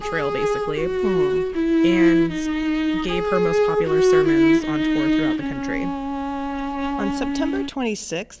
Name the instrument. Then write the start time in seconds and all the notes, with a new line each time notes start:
viola
0.00 G#4
0.76 F#4
1.54 E4
2.29 D#4
3.08 G#4
3.86 F#4
4.24 E4
4.61 D#4
5.38 C#4